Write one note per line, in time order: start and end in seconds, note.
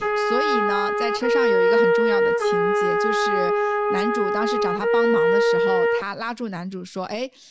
0.00 1.20 G#4
1.21 2.40 A#4
2.40 4.80 G#4
4.81 6.01 A#4